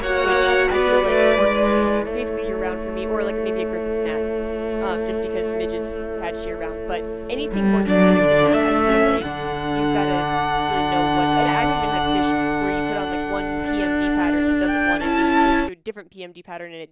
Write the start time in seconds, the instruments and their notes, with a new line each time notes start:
0.00 cello A#3, viola F#4, violin C#5 F#5
0.70 cello B3, violin B4 D5
1.04 cello A3
1.36 cello G#3, viola E4
2.04 cello A3, violin A4 C#5
7.52 cello G3
7.85 cello F#3, viola D4, violin D5
8.19 cello D3
8.52 cello A3, violin E5
8.85 viola C#4
9.20 cello D3, viola D4, violin F#5
13.64 cello D4
14.66 violin G5
14.99 cello C#4, viola E4, violin A5